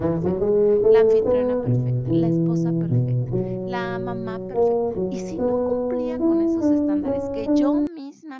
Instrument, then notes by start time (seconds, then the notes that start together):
tuba
0.00 E3
0.24 F#3
0.40 G#3
0.82 A3
1.25 B3
1.65 B2
2.07 E3
2.89 B2
3.31 F#3
4.53 A#3
4.95 F#3
5.38 B3
6.19 E4
6.60 D4
7.04 C#4
7.46 D4